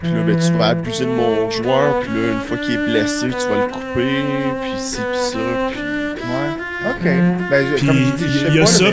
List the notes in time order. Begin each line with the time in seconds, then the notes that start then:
0.01 E3
0.85 A3
1.64 B3
2.05 C#4
2.47 D4
3.30 B3
3.69 C4
4.94 B3
5.32 C4
5.75 D4
6.19 E4
6.58 F4
7.00 F3
7.39 F4
7.83 C#4
8.18 D4
8.62 F3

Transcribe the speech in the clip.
Puis là, ben, tu vas abuser de mon joueur, puis là, une fois qu'il est blessé, tu vas le couper, puis ci, puis ça, puis... Ouais. Euh, OK. Ben, comme je dis, il y a ça,